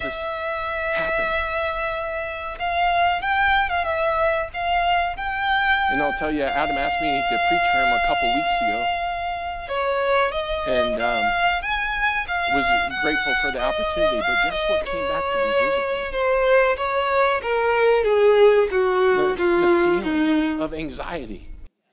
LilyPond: \new Staff \with { instrumentName = "violin" } { \time 4/4 \tempo 4 = 93 e''1 | f''4 g''8. f''16 e''4 f''4 | g''2 f''2~ | f''2. cis''4 |
dis''4 f''4 gis''4 f''4 | fis''4 dis''4 f''8 dis''8 cis''4~ | cis''4 c''4 cis''4 ais'4 | gis'4 fis'4 f'4 dis'4 | }